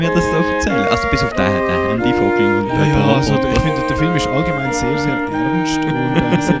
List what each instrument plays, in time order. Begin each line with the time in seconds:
0.00 tuba G#3, viola D#4, saxophone C5, trumpet G#5
0.67 tuba A#3, viola C#4, saxophone C#5, trumpet F5
0.83 viola A#4
1.31 tuba C4, viola G4, saxophone C5, trumpet D#5
1.96 tuba D4, viola F4, saxophone A#4, trumpet F5
2.64 viola D#4, tuba D#4, trumpet G5
2.96 tuba D4
3.29 tuba C4, saxophone C5
3.65 tuba A#3
3.96 tuba G#3, trumpet F5
4.63 tuba A#3, viola D4, saxophone A#4
5.27 tuba D#3, viola D#4, trumpet G5
5.95 viola D4